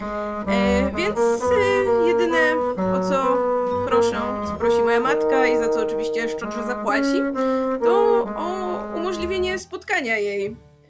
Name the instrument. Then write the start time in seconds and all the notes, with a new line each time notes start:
bassoon
0.00 G#3
0.45 G3
0.92 G#3
1.14 A#3
1.39 B3
1.84 A#3
2.28 B3
2.76 F#3
3.20 B3
3.90 A#3
4.12 G#3
4.60 A#3
5.04 D#3
6.42 G#3
6.87 C#4
7.33 C4
7.80 A#3
8.23 G#3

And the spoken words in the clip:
E, więc e, jedyne o co proszę, co prosi moja matka i za co oczywiście szczodrze zapłaci, to o umożliwienie spotkania jej